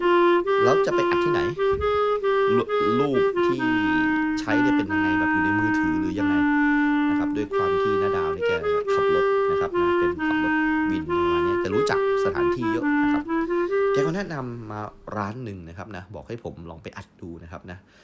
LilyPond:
\new Staff \with { instrumentName = "clarinet" } { \time 4/4 \tempo 4 = 136 f'4 g'4 f'4. g'8 | gis'4 g'4 gis'4 g'8 f'8 | dis'2 d'4 dis'4~ | dis'2 d'2~ |
d'4 g'2 ais'8 gis'8 | g'2 f'4 dis'4~ | dis'4 f'4. gis'8 g'4 | f'8 e'8 d'4 e'8 f'8 g'4 | }